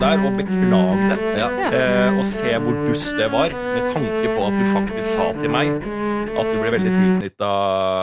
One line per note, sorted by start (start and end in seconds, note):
0.00 0.46 G3
0.47 0.92 F#3
0.92 1.15 G3
1.15 1.38 A3
1.41 1.64 B3
1.66 1.85 A3
1.85 2.32 G3
2.32 2.55 A3
2.55 3.01 D3
3.03 3.26 D4
3.26 3.50 C#4
3.51 3.95 B3
3.95 4.41 A3
4.41 4.87 G3
4.88 5.34 A3
5.34 5.81 D3
5.84 6.27 G#3
6.27 6.73 A3
6.76 7.21 F#3